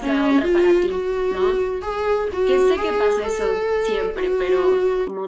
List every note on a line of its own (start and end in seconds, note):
0.02 0.43 C#4
0.43 0.89 F4
0.90 1.82 F#4
1.82 2.28 G#4
2.32 2.76 F#4
2.76 3.22 G#4
3.23 4.15 A4
4.15 5.08 F#4